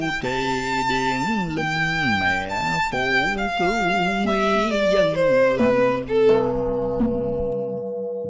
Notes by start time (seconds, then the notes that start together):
0.00 G5
0.23 A5
1.56 G5
2.49 A5
2.92 G5
3.37 F5
4.26 E5
4.70 D5
5.15 C5
5.57 B4
6.08 A4